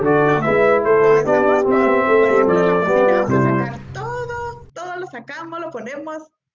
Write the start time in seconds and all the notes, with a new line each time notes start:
0.00 D3 F#4 A4 D5
0.41 G#3 E4 B4 E5
0.84 A3 A4 C5
1.24 B3 D4 G4 D5
1.63 C4
1.70 E5
1.84 B3
2.07 A3 A4
2.28 G3
2.46 F3 D5
2.85 G3 B3 G4
3.06 F4
3.27 C3 G3 E4 C5